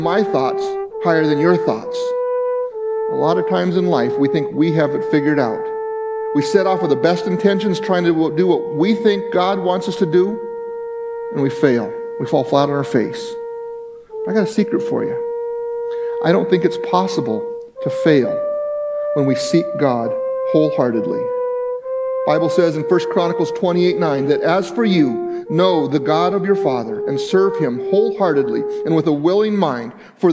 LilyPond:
\new Staff \with { instrumentName = "horn" } { \time 4/4 \tempo 4 = 66 g'4 a'4 b'4 a'4 | gis'4 a'2.~ | a'4 ais'2.~ | ais'2.~ ais'8 a'8 |
ais'2.~ ais'8 c''8 | d''2 c''4 b'4 | c''4 ais'4 gis'4 f'4 | ais'8 gis'8 g'8 gis'8 ais'8 g'8 gis'4 | }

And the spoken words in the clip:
my thoughts higher than your thoughts. A lot of times in life, we think we have it figured out. We set off with the best intentions, trying to do what we think God wants us to do, and we fail. We fall flat on our face. But I got a secret for you. I don't think it's possible to fail when we seek God wholeheartedly. Bible says in 1 Chronicles 28 9 that as for you, know the God of your Father and serve him wholeheartedly and with a willing mind, for